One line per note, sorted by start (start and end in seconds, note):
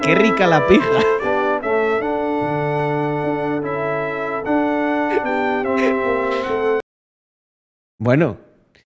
0.00 0.39 C4
0.00 1.21 E4
0.00 0.41 A4
0.00 0.40 E5
0.39 0.79 G#3
0.39 0.81 B4
0.39 0.79 D5
0.79 1.21 A3
0.79 1.20 A4
0.79 1.19 C5
1.19 1.62 B3
1.19 1.63 D4
1.19 1.60 G4
1.19 1.59 D5
1.62 2.00 A3
1.62 2.00 C#4
1.62 5.24 A4
1.62 2.01 E5
2.00 2.40 D4
2.00 3.61 D4
2.00 3.62 F#5
2.41 3.22 D3
3.23 3.62 D4
3.61 4.42 C#4
3.61 4.42 E4
3.61 4.44 E5
4.44 5.64 D4
4.44 5.23 D4
4.44 5.25 F#5
5.23 5.62 B3
5.23 6.45 G4
5.23 5.64 G5
5.62 6.03 C4
5.62 6.80 C4
5.62 6.43 E5
6.05 6.45 A#3
6.43 6.80 A3
6.43 6.80 A4
6.43 6.80 F#5